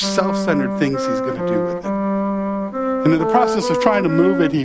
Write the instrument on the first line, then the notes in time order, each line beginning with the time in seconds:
bassoon
0.01 G3
0.92 C4
1.36 F3
1.82 G3
2.71 C4
3.18 A3
3.59 B3
4.05 C#4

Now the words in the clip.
self centered things he's going to do with it. And in the process of trying to move it, he